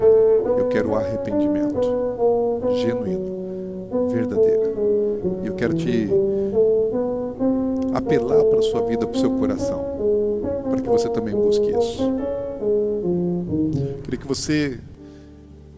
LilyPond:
\new Staff \with { instrumentName = "tuba" } { \time 4/4 \tempo 4 = 138 a4 b4 cis'4 d'4 | b4 ais4 b4 fis4~ | fis4 b4 a4 gis4 | fis4 e8 fis8 g4 a4 |
b4 c'4. ais8 a4 | ais4 c'4 cis'4 gis4 | cis'8 c'8 ais4 gis4 ais8 c'8 | cis'4 gis4 f4 dis8 cis8 | }